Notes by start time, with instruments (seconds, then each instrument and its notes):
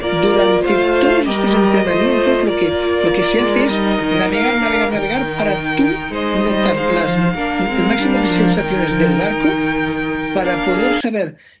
0.00 cello A#3, viola F4, violin A#4 D5
0.62 cello A3, violin C5 F5
1.24 cello G3, viola G4, violin A#4 D#5
1.85 cello A3, viola F4, violin C5
2.47 cello A#3, violin A#4 D5
3.37 cello G#3
3.66 cello G3, viola D#4, violin D#5
4.00 cello D#3
4.28 cello A#3, violin F5
4.59 viola D4
4.90 cello D#3, viola D#4, violin G5
6.09 cello G#3, violin C5 D#5
6.46 cello G3
6.74 cello G#3, violin F5
7.06 cello F3
7.34 cello A#3, viola D4, violin A#4
7.66 cello G#3, viola C4
7.97 cello G3, viola D4
8.28 cello F3
8.57 cello D#3, viola D#4, violin G5
8.89 cello F3
9.22 cello D#3
10.42 cello A#3, viola D4, violin F5
10.70 violin G#4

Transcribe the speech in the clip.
durante todos estos entrenamientos lo que, lo que se hace es navegar, navegar, navegar para tú notar las, el máximo de sensaciones del barco para poder saber